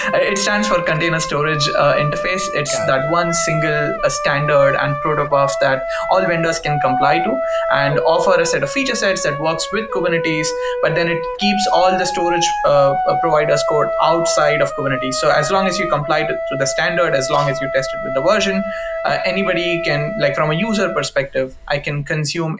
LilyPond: \new Staff \with { instrumentName = "flute" } { \time 4/4 \tempo 4 = 91 c''2 d''2 | e''2 d''2 | e''2 fis''4 e''4 | b'4 cis''2 b'4~ |
b'4~ b'16 fis''4 gis''4 fis''8.~ | fis''16 e''2 dis''4.~ dis''16~ | dis''16 e''2.~ e''8.~ | e''1 | }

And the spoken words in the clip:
It stands for Container Storage uh, Interface. It's Got that it. one single uh, standard and protobuf that all vendors can comply to and offer a set of feature sets that works with Kubernetes. But then it keeps all the storage uh, uh, providers code outside of Kubernetes. So as long as you comply to, to, the standard, as long as you test it with the version, uh, anybody can, like from a user perspective, I can consume